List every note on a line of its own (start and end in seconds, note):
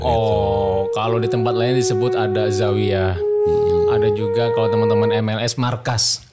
0.00 1.04 A#4
1.04 3.14 F#4
3.14 4.18 G#4
4.18 5.23 A#4